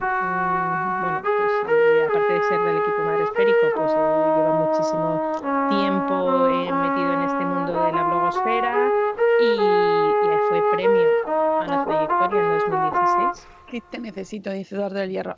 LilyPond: \new Staff \with { instrumentName = "trombone" } { \time 4/4 \tempo 4 = 144 fis'2. gis'4 | ais'4 gis'2. | ais'4 dis'2.~ | dis'4 cis'2 c'4 |
cis'2~ cis'8 dis'8 f'4 | fis'4 gis'4 ais'4 gis'4~ | gis'2 ais'4 dis'4 | cis'8 dis'8 f'8 gis'4 fis'8 f'4 | }